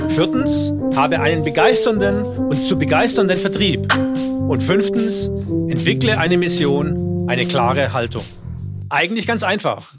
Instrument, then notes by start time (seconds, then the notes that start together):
tuba
0.00 D#4
0.39 D4
0.81 C4
1.18 A#3
1.57 A3
1.96 B3
2.36 C4
3.12 G3
3.91 C4
4.68 G3
5.48 E3
5.84 C3
6.24 F3